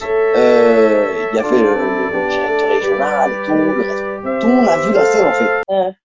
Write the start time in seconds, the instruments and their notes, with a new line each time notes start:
0.00 tuba A3, trombone A4, horn C#5, trumpet E5
1.38 tuba D4, trombone F4, horn A4, trumpet D5
1.73 tuba C4, trombone E4
2.12 tuba B3, trombone D4, horn G4
2.46 tuba A3, horn A4
2.79 tuba G3, trombone G4, horn B4
4.23 tuba C4, horn C5, trumpet E5
4.57 tuba B3
4.94 tuba A3, trombone A4, trumpet F5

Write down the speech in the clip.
Euh, Il y avait le, le- le directeur régional et tout, le reste. Tout le monde a vu la scène en fait. Ouais.